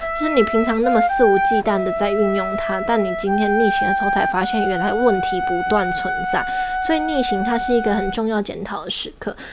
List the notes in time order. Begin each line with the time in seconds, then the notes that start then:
0.00 E5
0.83 F5
1.08 G5
1.64 E5
3.26 G5
4.33 F#5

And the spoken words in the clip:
就是你平常那么肆无忌惮的在运用它，但你今天逆行的时候才发现，原来问题不断存在。所以逆行它是一个很重要检讨的时刻。